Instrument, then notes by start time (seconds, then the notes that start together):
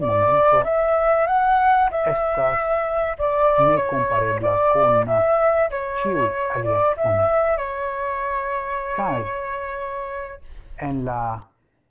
flute
0.00 D5
0.64 E5
1.27 F#5
1.90 E5
3.18 D5
3.76 C#5
4.42 D5
5.06 E5
5.70 C#5
6.64 D5
6.96 E5
7.57 C#5